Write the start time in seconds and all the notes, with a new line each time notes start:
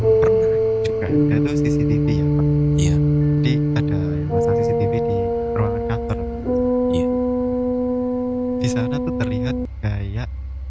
0.00 A3
1.08 D3
4.29 A#3
6.46 B3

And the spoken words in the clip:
pernah juga ada tuh CCTV ya pernah. Iya. jadi ada yang masang CCTV di ruangan kantor Iya. di sana tuh terlihat kayak